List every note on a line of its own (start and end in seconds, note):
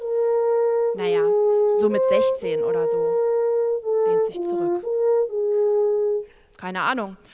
0.00 0.96 A#4
0.96 1.90 G#4
1.90 2.38 C5
2.41 3.82 A#4
3.82 4.30 A4
4.34 4.82 F4
4.83 5.29 A#4
5.29 6.25 G#4